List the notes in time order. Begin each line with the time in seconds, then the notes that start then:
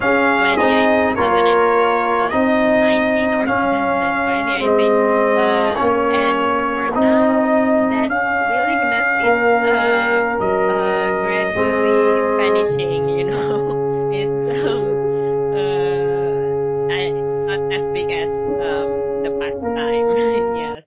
0.00 C#4 G#4 F5
0.56 C4 D#4 D#5
1.15 A#3 F4 A#4 C#5
2.29 C4 D#4 G#4 D#5
3.46 C#4 F5
4.58 G#3 C4 D#5
5.75 A#3 C#4 C#5
6.94 C4 D#4 D#5
8.07 C#4 F5
9.22 A#3 A#4
10.39 F#3 D#5
11.54 G#3 C4 G#4
12.66 C#3 C#4 F5
18.47 C#4
19.61 A#3 A#4